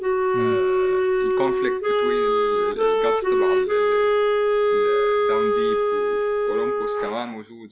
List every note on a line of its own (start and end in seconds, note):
0.00 1.81 F#4
1.81 2.73 G#4
2.76 3.22 A4
3.22 3.66 F#4
3.66 7.12 G#4